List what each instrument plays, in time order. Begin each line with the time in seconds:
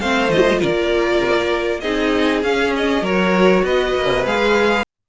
0.00 cello A3, viola C4, violin C5 F5
0.29 viola F4, violin D#5
0.59 cello A#3, violin A#4 D5
1.80 cello C4, viola D#4, violin G#4 D#5
2.42 cello C#4, viola C#4, violin F5
2.76 violin D#5
3.01 cello F#3, viola F#4, violin A#4 C#5
3.63 cello B3, violin B4 D#5
3.94 cello A#3
4.25 cello G#3, viola G#4, violin F5